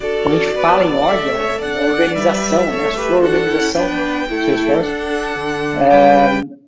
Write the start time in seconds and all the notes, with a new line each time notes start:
0.00 D4 F#4 A4 D5
0.26 C#4
0.53 B3 B4
0.80 D5
1.07 A3 A4 E5
1.35 C#5
1.58 D4 D5 F#5
2.14 G3 B4 E5
2.68 A3 A4 C#5
2.95 G4 B4
3.18 D4 F#4 A4 F#5
3.48 C#4 E4
3.73 B3 D4 B4 G5
4.28 A3 E4 A4
4.80 D4 F#5
5.35 D3
5.89 G3 B4 G5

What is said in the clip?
quando a gente fala em org, é, é uma organização, né? a sua organização Salesforce, é,